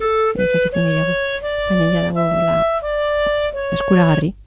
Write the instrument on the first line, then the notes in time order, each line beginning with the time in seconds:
clarinet
0.00 A4
0.36 B4
0.72 C#5
1.41 D5
2.14 E5
2.82 D5
3.53 C#5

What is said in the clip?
ez dakizin gehiago. Baina ja dago la eskuragarri.